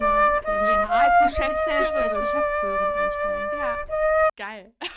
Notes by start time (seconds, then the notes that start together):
0.00 D5
0.43 D#5
0.87 F5
1.31 D#5
2.14 D5
3.89 D#5